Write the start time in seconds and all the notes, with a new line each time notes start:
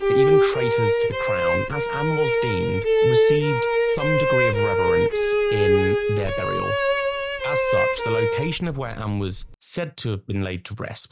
0.00 G4
0.53 A#4
1.11 C5
1.71 A#4
2.83 A4
3.40 A#4
3.98 C5
4.53 A#4
5.11 G#4
6.27 C#5
7.39 C5
7.97 A#4